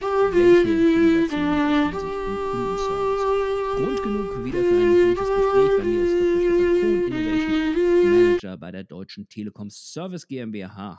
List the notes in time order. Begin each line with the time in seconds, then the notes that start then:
0.01 G4
0.32 F4
0.64 E4
1.30 D4
1.92 G4
4.52 F4
5.16 G4
5.82 F4
7.11 D#4
7.74 F4